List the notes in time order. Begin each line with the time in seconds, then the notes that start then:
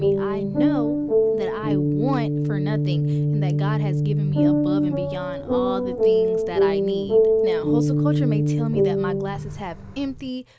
0.00 G3
0.54 D4
1.08 A3
1.62 D3
4.35 D4
4.90 C#4
5.48 B3
5.98 A3
6.54 G3
7.09 A3
7.63 D3
8.74 G3